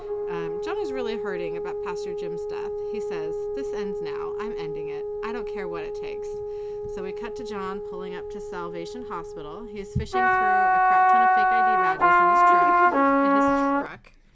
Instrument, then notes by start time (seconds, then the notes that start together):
trombone
0.00 G#4
10.13 F#4
12.01 F4
12.92 C#4